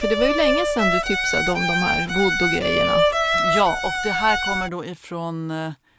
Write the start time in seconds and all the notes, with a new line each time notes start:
0.00 D5
0.78 E5
1.03 F#5
1.54 G5
2.08 F#5
2.61 D5
3.12 E5
3.65 F#5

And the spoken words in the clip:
För det var ju länge sedan du tipsade om de här voodoo-grejerna. Ja, och det här kommer då ifrån eh,